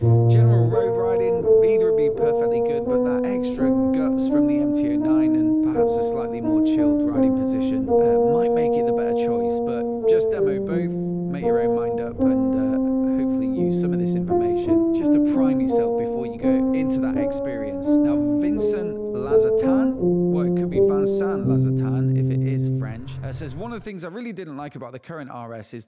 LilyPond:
\new Staff \with { instrumentName = "tuba" } { \time 4/4 \tempo 4 = 84 ais,4 ais4 a4 ais4 | b4 c'4 d'4 dis'4 | ais4 dis'8 d'8 c'4 ais4~ | ais2 a8 g8 f4 |
ais4 c'2 f4 | f'8 e'8 d'8 c'8 ais4 c'4 | cis'4 d'4 gis4 a8 c'8 | f4 g4 c2 | }